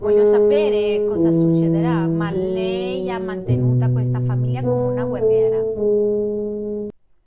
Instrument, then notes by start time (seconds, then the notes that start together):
tuba
0.01 G#3
1.14 E3
2.30 F#3
3.48 B2
4.63 B3
5.19 A3
5.75 G#3